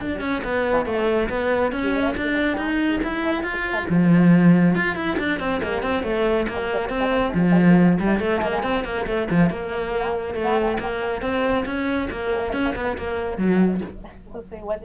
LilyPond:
\new Staff \with { instrumentName = "cello" } { \time 4/4 \tempo 4 = 139 d'8 cis'8 b4 a4 b4 | cis'4 d'4 dis'4 e'4 | f'4 f2 f'8 e'8 | d'8 c'8 ais8 c'8 a4 ais4 |
c'4 f4. g8 a8 ais8 | c'8 ais8 a8 f8 ais2 | a4 ais4 c'4 cis'4 | ais4 cis'8 b8 ais4 fis4 | }